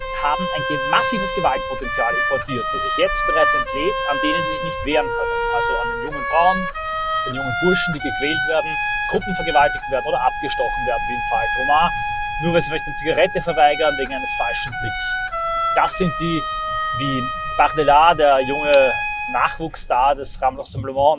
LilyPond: \new Staff \with { instrumentName = "oboe" } { \time 4/4 \tempo 4 = 98 c''2. d''4 | dis''4 d''4 c''2 | ais'2 cis''4 dis''4 | f''4 fis''4 gis''4 fis''4 |
gis''1~ | gis''2 fis''4 gis''4 | fis''4 e''4 dis''2~ | dis''2 gis''2 | }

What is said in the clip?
haben ein massives Gewaltpotenzial importiert, das sich jetzt bereits entlädt, an denen sie sich nicht wehren können. Also an den jungen Frauen, den jungen Burschen, die gequält werden, gruppenvergewaltigt werden oder abgestochen werden, wie im Fall Thomas, nur weil sie vielleicht eine Zigarette verweigern wegen eines falschen Blicks. Das sind die, wie Bardella, der junge Nachwuchsstar des Rassemblement